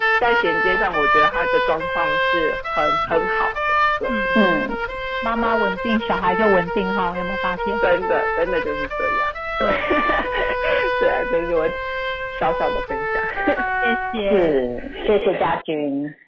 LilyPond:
\new Staff \with { instrumentName = "oboe" } { \time 4/4 \tempo 4 = 135 a'8 ais'8 a'4 d''4 b'4 | c''2 e''4 a'4 | d''4 c''4. ais'8 c''4 | ais'4 c''8 ais'8 a'4 ais'4 |
c''4 ais'4 a'4 b'8 c''8 | d''4 e''4 d''4 b'4~ | b'2 c''2 | b'4 a'4 g'8 fis'4. | }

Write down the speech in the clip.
在衔接上，我觉得他的状况是很很好的，对，嗯，嗯，妈妈稳定，小孩就稳定哈，有没有发现？真的真的就是这样，对，对啊，就是我小小的分享，谢谢，是，谢谢家军。